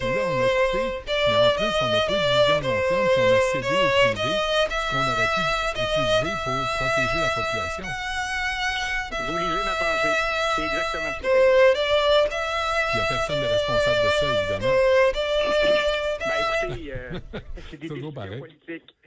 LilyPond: \new Staff \with { instrumentName = "violin" } { \time 4/4 \tempo 4 = 115 c''2 d''4 dis''4 | d''4 c''2 cis''4 | dis''4 e''2 dis''4 | e''2. fis''4~ |
fis''4. e''2~ e''8~ | e''4. c''4 d''4 e''8~ | e''4. d''2~ d''8 | c''4 d''2 e''4 | }